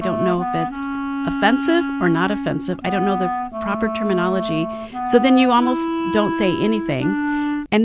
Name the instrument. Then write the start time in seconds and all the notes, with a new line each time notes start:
clarinet
0.00 A3
0.37 B3
0.69 C#4
2.81 B3
3.50 A3
4.90 B3
5.57 E4
6.97 D4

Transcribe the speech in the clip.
don't know if it's offensive or not offensive. I don't know the proper terminology. So then you almost don't say anything. And